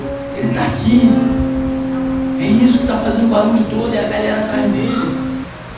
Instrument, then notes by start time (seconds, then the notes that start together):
tuba
0.00 C#4
0.89 C4
2.71 C#4
4.52 C4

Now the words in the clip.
Ele está aqui. É isso que está fazendo o barulho todo, e a galera atrás dele.